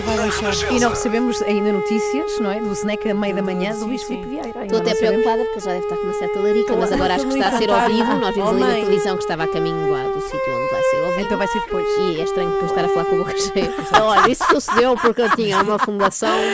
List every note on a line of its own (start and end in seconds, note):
0.00 4.66 G#4
4.66 5.60 A4
5.60 7.47 G#4
7.47 8.39 A#4
8.39 9.33 G#4
9.38 10.30 G4
10.30 11.20 C5
11.20 11.67 A#4
11.68 12.14 G#4
12.17 14.04 G4